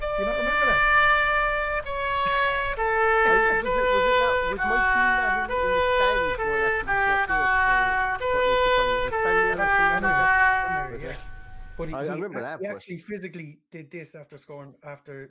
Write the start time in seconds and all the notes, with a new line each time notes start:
0.00 D5
1.85 C#5
2.77 A4
3.64 B4
4.57 F#4
5.48 B4
6.37 A4
6.86 G4
7.27 F#4
8.20 B4
9.11 A4
9.57 G4
10.01 F#4